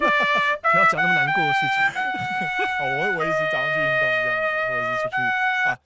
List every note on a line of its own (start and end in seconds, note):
0.00 0.59 D5
0.63 0.95 E5
0.96 1.27 F#5
1.27 1.91 G5
1.94 3.19 F#5
3.19 5.10 D#5
5.11 5.75 F#5